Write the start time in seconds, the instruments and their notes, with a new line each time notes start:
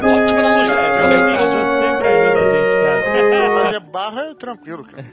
0.00 tuba C4, trombone G#4, horn D#5, trumpet G#5
0.67 tuba C#4, horn C#5, trumpet F5
1.03 tuba C4
1.34 tuba A#3, trombone C#4, trumpet F#5
2.00 tuba G#3, trombone A#4, trumpet F5
2.35 tuba F#3, trumpet D#5
3.01 tuba G#3, trombone G#4, horn C5
3.38 trombone F#4, horn A#4